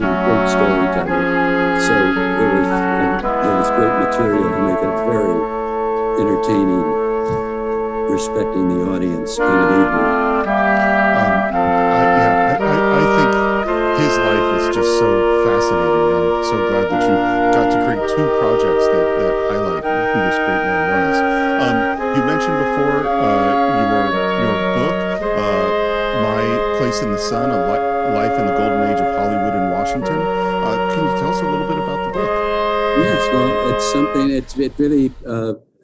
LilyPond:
<<
  \new Staff \with { instrumentName = "flute" } { \time 4/4 \tempo 4 = 56 fis'4 gis'4 a'4 b'4 | cis''1~ | cis''8. d''4 e''4 f''4 dis''16~ | dis''4.~ dis''16 d''2 f''16~ |
f''8. dis''4.~ dis''16 g''4.~ | g''8 gis''4 f''4 dis''4.~ | dis''4. f''2~ f''8 | ais''2 dis''2 | }
  \new Staff \with { instrumentName = "oboe" } { \time 4/4 cis'4 gis'4. fis'8 e'4~ | e'4 a'2.~ | a'8. f'4 g'4 a'4 ais'16~ | ais'8. c''4 ais'2~ ais'16~ |
ais'2~ ais'8 dis''4.~ | dis''4. cis''2 c''8~ | c''4. cis''2~ cis''8~ | cis''2 c''2 | }
  \new Staff \with { instrumentName = "clarinet" } { \time 4/4 a4 cis'2 b4 | a4 e'2.~ | e'8. d'8 c'8 ais4 c'4 g'16~ | g'8. f'2. d'16~ |
d'8. g'4.~ g'16 ais'4.~ | ais'8 gis'2 ais'4 gis'8~ | gis'1 | ais'2 gis'2 | }
  \new Staff \with { instrumentName = "bassoon" } { \time 4/4 fis4 f4 fis4 gis4 | a1~ | a8. ais8 a8 g4 f4 g16~ | g8. a4 ais2 ais,16~ |
ais,8. dis4.~ dis16 dis'4 cis'8~ | cis'8 c'4 cis'4 fis4 gis8~ | gis4. cis2~ cis8 | fis2 gis2 | }
>>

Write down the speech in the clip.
a great storyteller. So there was um, there was great material to make it a very entertaining, respecting the audience kind of evening. Um, I yeah, I, I I think his life is just so fascinating. I'm so glad that you got to create two projects that that highlight who, this great man was. Um, you mentioned before uh, your your book, uh, "My Place in the Sun: A Li- Life in the Golden Age of Hollywood and Washington." Uh, can you tell us a little bit about the book? Yes, well, it's something. It's it really uh,